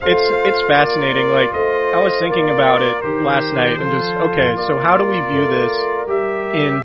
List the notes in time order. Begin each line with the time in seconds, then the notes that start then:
0.00 A3 F4 C5 F5
0.76 A#3 A#4 D5
1.52 A3 C5 D#5
2.27 A#3 A#4 D5
3.01 D#3 G4 C5
3.77 F3 F4 A4
4.55 A#3 A#4 D5
5.32 A3
6.07 G3 G4 E5